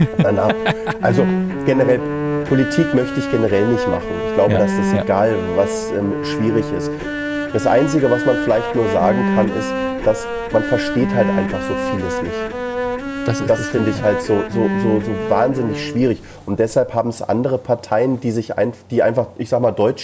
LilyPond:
\new Staff \with { instrumentName = "cello" } { \time 4/4 \tempo 4 = 120 a2 fis4 cis4 | d4 d'4 cis'4 b4 | a4 g4 a2 | d2 d'4 cis'4 |
d'4 ais8 a8 g4 c'4 | ais4 d'4 g4 c'4 | b8 a8 b4 cis'4 d'8 cis'8 | b8 a8 g4 a4 d4 | }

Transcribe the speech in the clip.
Na, na, also generell, Politik möchte ich generell nicht machen. Ich glaube, ja, dass das ja. egal, was ähm, schwierig ist. Das Einzige, was man vielleicht nur sagen kann, ist, dass man versteht halt einfach so vieles nicht. Das, das, das finde ich ja. halt so, so, so, so wahnsinnig schwierig. Und deshalb haben es andere Parteien, die sich ein, die einfach, ich sag mal, Deutsch